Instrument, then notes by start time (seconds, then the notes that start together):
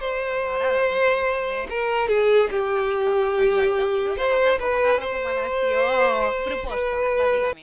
violin
0.00 C5
1.69 A#4
2.08 G#4
2.50 G4
4.16 C5
4.59 B4
4.99 C5
6.70 B4